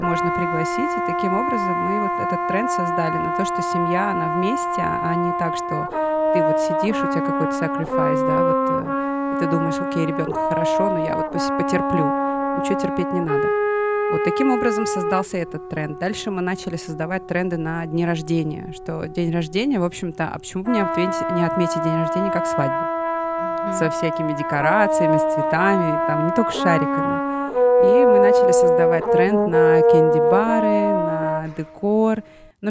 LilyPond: \new Staff \with { instrumentName = "trombone" } { \time 4/4 \tempo 4 = 61 f'1~ | f'2 dis'4 cis'4 | c'4 cis'4. dis'4 cis'8~ | cis'4. gis'2 fis'8~ |
fis'1~ | fis'4 e'2.~ | e'4 dis'4 e'4 cis'4 | b4. ais16 gis16 ais4 dis'4 | }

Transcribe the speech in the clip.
можно пригласить, и таким образом мы вот этот тренд создали на то, что семья, она вместе, а не так, что ты вот сидишь, у тебя какой-то sacrifice, да, вот, э, и ты думаешь, окей, ребенку хорошо, но я вот потерплю. Ничего терпеть не надо. Вот таким образом создался этот тренд. Дальше мы начали создавать тренды на дни рождения, что день рождения, в общем-то, а почему бы не отметить, не отметить день рождения как свадьбу? Mm-hmm. Со всякими декорациями, с цветами, там, не только шариками. И мы начали создавать тренд на кенди-бары, на декор. Ну,